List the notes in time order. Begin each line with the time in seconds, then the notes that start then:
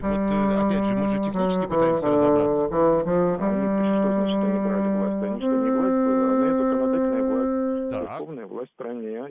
0.02 G3
1.33 F#3
1.69 E3
2.00 D3
2.70 E3
3.04 F3
3.39 G3
5.38 C4